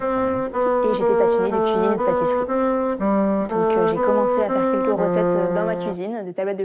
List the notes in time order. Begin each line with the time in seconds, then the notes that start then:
0.00 C4
0.53 B3
0.99 A#3
1.50 A3
1.97 B3
2.47 C4
2.99 G3
3.48 A3
3.94 B3
4.48 C4
4.95 F3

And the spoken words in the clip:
Ouais. Et j'étais passionnée de cuisine et de pâtisserie. Donc euh, j'ai commencé à faire quelques recettes euh, dans ma cuisine, de tablettes de